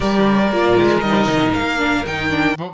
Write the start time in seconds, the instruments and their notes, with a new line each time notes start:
0.00 cello G3, viola G4, violin A#4 D5
0.52 cello A#3, viola F4
0.78 cello G#3
1.00 cello G3, viola D#4, violin D#5
1.26 cello D#3
1.54 cello A#3, violin F5
1.77 viola D4
2.05 cello D#3, viola D#4, violin G5
2.29 viola D4